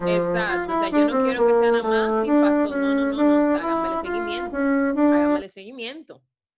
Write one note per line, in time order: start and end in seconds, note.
0.00 0.45 F3
0.47 0.67 F4
0.67 0.90 E4
0.91 1.11 D4
1.11 1.33 C4
1.37 1.81 A#3
1.81 2.25 A3
2.25 2.69 D4
2.69 3.14 C#4
3.16 3.60 D4
3.60 4.04 E4
4.04 4.49 F4
4.52 4.95 C#4
4.95 5.40 D4